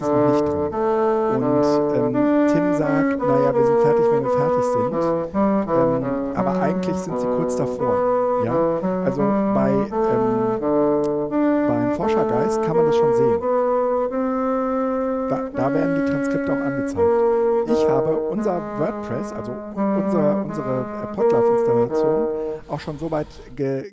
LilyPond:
\new Staff \with { instrumentName = "bassoon" } { \time 4/4 \tempo 4 = 85 d4 a4 d4 d'4 | cis'8 b8 ais4 b4 e8 g8 | e8 cis8 fis4 b,4 b4 | e8 fis8 g4 a4 d4 |
d'4 a4 ais4 b4 | c'2 cis'2 | ais4 dis4 gis2 | g4 gis4 ais4 dis4 | }